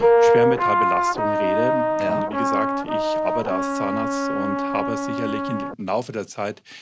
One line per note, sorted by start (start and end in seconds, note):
0.00 0.57 A#3
0.58 1.15 F4
1.16 2.31 D#4
2.31 2.86 C#4
2.86 3.44 D#4
3.48 5.74 C#4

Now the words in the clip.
Schwermetallbelastung rede. Ja. Und wie gesagt, ich arbeite als Zahnarzt und habe sicherlich im Laufe der Zeit